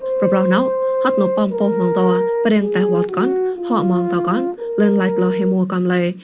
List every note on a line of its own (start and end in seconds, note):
0.00 1.50 C5
1.50 2.52 A#4
2.57 3.07 G#4
3.07 3.55 F#4
3.55 4.56 F4
4.58 5.59 A#4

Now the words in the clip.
ប្រប្រោណោហត់នៅបំពុះមកតប្រៀងតែវត្តកនហកមងតកនលឿនឡាច់លោហេមួកំលេ